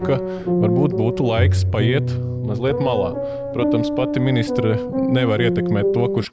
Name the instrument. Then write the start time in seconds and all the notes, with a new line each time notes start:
tuba
0.00 F#3
0.46 F3
0.90 F#3
1.35 F#2
1.78 B2
2.68 B3
3.12 C#4
3.58 D4
4.47 B3
4.91 C4
5.36 F3
5.79 G3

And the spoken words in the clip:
ka varbūt būtu laiks paiet mazliet malā. Protams, pati ministre nevar ietekmēt to, kurš